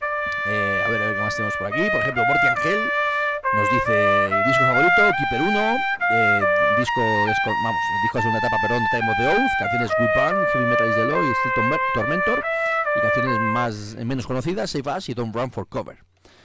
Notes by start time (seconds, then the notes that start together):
0.01 D5
1.70 D#5
2.15 F5
2.55 D5
3.43 C5
3.85 D5
4.30 E5
4.73 F5
5.13 G5
6.00 F5
6.40 D5
6.86 A#5
7.26 G5
7.48 A#5
8.16 A5
9.00 G5
9.64 F5
9.89 D#5
10.29 D5
11.14 C5
11.99 D5
12.42 E5
12.85 D5
13.26 C5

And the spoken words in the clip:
eh, a ver, a ver qué más tenemos por aquí. Por ejemplo, Morty Angel nos dice disco favorito, Keeper 1, eh, disco, vamos, disco de segunda etapa, perdón, Time of the Oath, canciones We Burn, Heavy Metal is the Law y Steel Torme- Tormentor, y canciones más menos conocidas, Save Us y Don't Run for Cover.